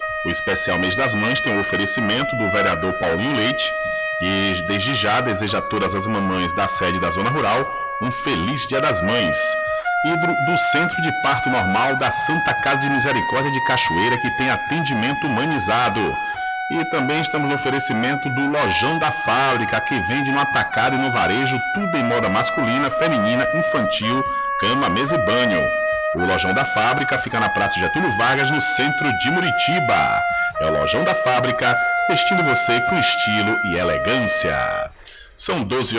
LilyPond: \new Staff \with { instrumentName = "trumpet" } { \time 4/4 \tempo 4 = 55 dis''2 e''8 dis''4.~ | dis''4 cis''2. | dis''4 f''4 fis''4 gis''4 | ais''4 gis''2 fis''4~ |
fis''4 gis''2 fis''4 | e''4 dis''4 cis''4 dis''4 | fis''4 gis''4 fis''4 f''4 | dis''4 f''2 dis''4 | }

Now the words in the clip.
O especial mês das mães tem o um oferecimento do vereador Paulinho Leite, que desde já deseja a todas as mamães da sede da Zona Rural um feliz Dia das Mães. E do, do Centro de Parto Normal da Santa Casa de Misericórdia de Cachoeira, que tem atendimento humanizado. E também estamos no oferecimento do Lojão da Fábrica, que vende no atacado e no varejo tudo em moda masculina, feminina, infantil, cama, mesa e banho. O Lojão da Fábrica fica na Praça Getúlio Vargas, no centro de Muritiba. É o Lojão da Fábrica, vestindo você com estilo e elegância. São 12